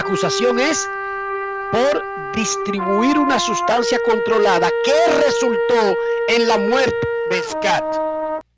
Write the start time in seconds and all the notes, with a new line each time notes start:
0.01 G4
2.78 F4
3.75 A#4
7.49 D#4